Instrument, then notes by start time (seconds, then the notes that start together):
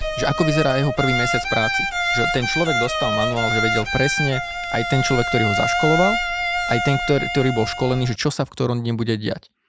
violin
0.01 D#5
0.96 F5
1.44 G5
1.91 F5
2.41 G5
2.65 F5
2.86 D#5
3.36 F5
3.85 G5
4.31 F5